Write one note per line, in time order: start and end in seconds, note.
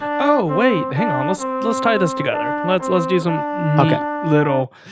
0.00 0.45 D4
0.48 0.94 C4
0.94 1.38 D4
1.38 2.31 C4
2.32 2.78 D4
2.79 3.25 C4
3.26 4.64 D4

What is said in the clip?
Oh wait, hang on. Let's let's tie this together. Let's let's do some neat Okay. little